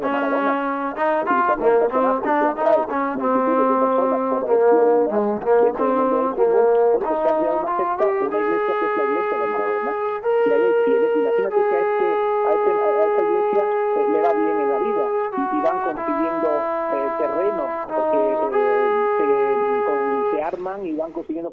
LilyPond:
\new Staff \with { instrumentName = "trombone" } { \time 4/4 \tempo 4 = 94 cis'4. dis'8 f'8 ais8 c'8 d'8 | dis'8 cis'8 c'2 ais4 | gis8 ais8 c'4 ais4 dis'4 | f'8 g'8 gis'2. |
ais'2 gis'2~ | gis'1 | fis'4 e'2. | dis'4 gis'2. | }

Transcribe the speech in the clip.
de Maradona, utilizando a un personaje que atrae multitudes de personas por haber sido un as dentro del mundo del fútbol. Bueno, pues se ha creado una secta, una iglesia que es la iglesia de Maradona y ahí hay fieles. Imagínate que a este a, este, a esa iglesia eh, le va bien en la vida y, van consiguiendo eh, terreno porque eh, se, con, se arman y van consiguiendo